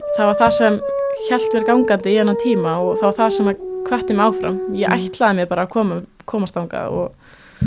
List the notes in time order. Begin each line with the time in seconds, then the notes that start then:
0.00 D5
0.78 C#5
1.16 A4
1.97 A#4
2.78 A4
3.16 G4
3.58 F#4